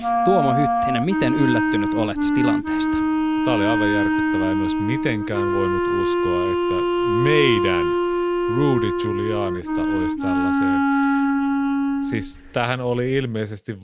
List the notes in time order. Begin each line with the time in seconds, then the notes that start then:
0.00 A#3
1.06 D#4
2.12 D4
2.62 D#4
5.31 F4
9.62 D#4
10.15 C#4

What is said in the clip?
Tuomo Hyttinen, miten yllättynyt olet tilanteesta? Tämä oli aivan järkyttävää. En olisi mitenkään voinut uskoa, että meidän Rudy Giulianista olisi tällaiseen. Siis tähän oli ilmeisesti